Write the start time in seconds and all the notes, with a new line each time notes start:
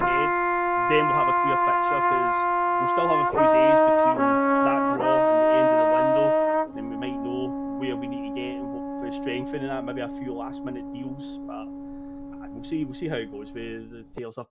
0.00 F4
3.35 D#4
4.16 C#4
5.00 D#4
6.67 C#4